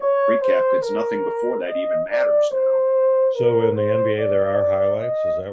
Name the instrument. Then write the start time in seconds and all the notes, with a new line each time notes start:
horn
0.00 C#5
0.41 C5
0.82 A#4
1.67 D#5
2.10 D5
2.51 C5
3.34 A#4
3.75 C5
4.17 D5
5.00 D#5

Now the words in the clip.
recap because nothing before that even matters now. So in the NBA, there are highlights. Is that